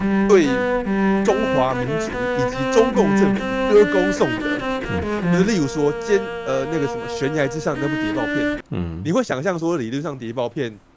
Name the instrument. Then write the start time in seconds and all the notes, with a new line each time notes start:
cello
0.00 G3
0.45 B3
0.85 G3
1.28 C4
1.71 B3
1.86 A3
2.12 B3
2.53 C4
2.93 G3
3.39 C4
3.76 D4
4.20 D#4
4.40 D4
4.60 C4
4.84 A#3
5.02 G#3
5.22 F3
5.45 A#3
7.75 D#4
8.15 D4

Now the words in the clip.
对中华民族以及中共政府歌功颂德。嗯，就是例如说《坚》呃那个什么《悬崖之上》那部谍报片。嗯，你会想象说理论上谍报片，